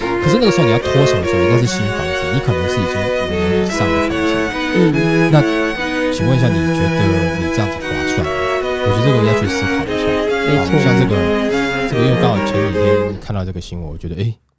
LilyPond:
<<
  \new Staff \with { instrumentName = "violin" } { \time 4/4 \tempo 4 = 146 ais'8 c''8 cis''4 dis''4 cis''4 | fis''2 dis''2~ | dis''4 e''4 fis''2 | gis''4 fis''2 gis''4~ |
gis''2. fis''4 | e''4 dis''4. e''8 fis''4 | dis''4 f''4 fis''4 dis''4 | f''4 dis''4 cis''4 c''4 | }
  \new Staff \with { instrumentName = "violin" } { \time 4/4 f'4 ais'4 c''4 ais'4 | cis''2 b'2 | a'4 b'4 cis''4 b'8 a'8 | gis'4 cis''4 b'2~ |
b'1 | cis''4 b'2 ais'4 | gis'2 ais'4 gis'4~ | gis'4 g'8 gis'8 ais'8 g'8 gis'4 | }
  \new Staff \with { instrumentName = "viola" } { \time 4/4 cis'8 dis'8 f'4 fis'4 f'4 | fis'1~ | fis'4 e'2 dis'4 | e'2 dis'4 e'4~ |
e'2. fis'4~ | fis'2 gis'4 cis'4 | dis'4 cis'2 c'4 | cis'8 c'8 ais4 dis'2 | }
  \new Staff \with { instrumentName = "cello" } { \time 4/4 ais,4 ais4 a4 ais8 gis8 | fis8 gis8 ais4 b2 | fis4 gis4 a4 b4 | e4 a4 b4 e4~ |
e2 e'4 dis'4 | ais4 b4 gis4 ais4 | c'4 cis'4 fis4 gis4 | cis4 dis8 f8 g8 dis8 gis4 | }
>>